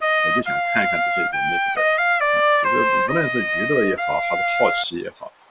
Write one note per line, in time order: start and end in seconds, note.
0.00 0.45 D#5
0.45 1.32 F5
1.32 1.76 G5
1.76 1.98 D#5
1.98 2.20 F5
2.20 2.64 D5
2.64 3.08 C5
3.08 3.96 D#5
3.97 4.84 F5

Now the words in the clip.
我就想看一看这些人的这个，啊，就是无论是娱乐也好，还是好奇也好，